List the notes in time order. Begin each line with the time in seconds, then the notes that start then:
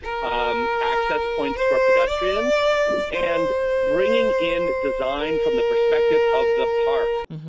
0.03 A#4
1.56 C5
2.07 D5
3.13 C5
5.19 A#4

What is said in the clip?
um, access points for pedestrians, and bringing in design from the perspective of the park. Mm-hmm.